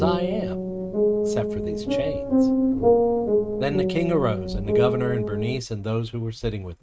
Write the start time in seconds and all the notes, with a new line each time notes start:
0.00 F#3
0.92 G#3
1.87 C#4
2.30 C4
2.82 A#3
3.26 G#3
3.72 F#3
4.67 G#3